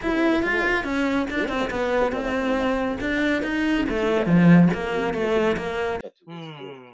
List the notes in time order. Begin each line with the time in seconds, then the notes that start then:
0.02 E4
0.42 F4
0.84 C#4
1.30 D4
1.48 C4
1.70 B3
2.12 C4
3.00 D4
3.42 D#4
3.89 A3
4.26 F3
4.73 A#3
5.13 A3
5.57 A#3